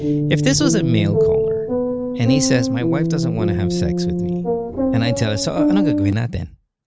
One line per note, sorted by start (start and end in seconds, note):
0.00 0.56 D3
0.60 1.12 E3
1.12 1.68 A3
1.68 2.24 B3
2.25 2.80 C4
2.80 3.36 E3
3.38 4.44 F3
4.44 4.72 A#3
4.76 5.02 C4
5.02 5.56 C#4
5.56 6.11 D4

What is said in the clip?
If this was a male caller and he says, "My wife doesn't want to have sex with me," and I tell her, "So ano gagawin natin?